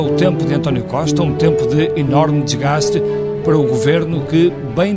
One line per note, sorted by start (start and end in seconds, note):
0.02 0.33 D3
0.33 0.68 E3
0.69 1.03 F#3
1.03 1.36 D3
1.36 2.04 A3
2.05 2.73 D3
2.73 3.42 G#3
3.42 4.10 A3
4.12 4.77 C#3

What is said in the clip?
o tempo de António Costa, um tempo de enorme desgaste para o governo que bem